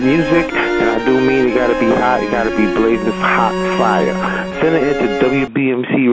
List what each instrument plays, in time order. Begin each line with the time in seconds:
0.00 cello C4, viola D#4, violin C5 G#5
0.48 cello D4, viola F4, violin A#4 F5
0.98 viola D#4, cello D#4, violin G5
1.47 cello C4, violin C5 G#5
1.96 cello G#3
2.42 cello C#4, viola F4, violin C#5
2.92 cello F#3, viola F#4, violin A#5
4.50 cello C#4, viola G#4, violin F5